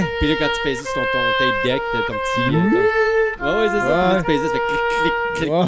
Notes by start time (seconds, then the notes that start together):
0.00 A#4
0.85 C5
1.69 A#4
2.11 C5
2.52 A4
3.39 F4
4.23 A#4